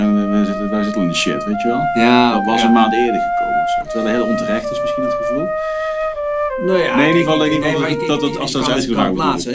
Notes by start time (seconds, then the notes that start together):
0.00 D#5
1.52 F5
2.30 G5
3.06 F5
3.85 D#5
4.62 D5
5.37 D#5
6.14 D5
6.49 C5
7.68 A#4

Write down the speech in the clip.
En we, we zitten, wij zitten in de shit, weet je wel. Ja, dat was ja. een maand eerder gekomen of zo. Terwijl dat heel onterecht is misschien het gevoel. Nou ja, Nee, in ieder geval- kijk, in ieder geval maar dat- dat het als dat het uitgedragen wordt, plaatsen.